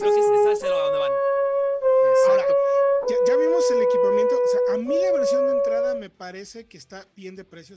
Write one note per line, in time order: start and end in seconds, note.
0.00 0.60 G#4
0.60 1.81 C#5
1.81 2.41 C5
2.41 3.01 C#5
3.03 4.85 B4
4.85 6.04 C#5